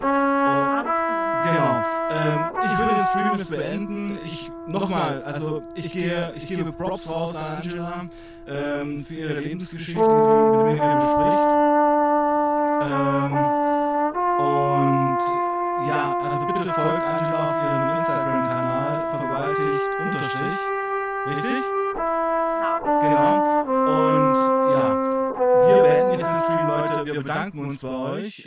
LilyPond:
\new Staff \with { instrumentName = "trombone" } { \time 4/4 \tempo 4 = 71 cis'4 e'2 fis'4 | e'1~ | e'2.~ e'8. a16~ | a8. d'2~ d'8 cis'8 d'16~ |
d'8. f'2. e'16~ | e'2. g'4~ | g'2 e'4 d'4 | c'2 b4 e'4 | }